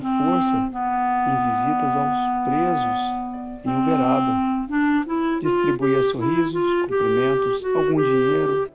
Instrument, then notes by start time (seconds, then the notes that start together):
clarinet
0.00 C4
0.71 B3
3.63 C4
4.68 D4
5.05 E4
5.41 F4
5.78 G4
6.17 E4
6.51 F4
6.88 G4
7.60 F#4
7.95 G4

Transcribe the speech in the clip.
força em visitas aos presos em Uberaba. Distribuía sorrisos, cumprimentos, algum dinheiro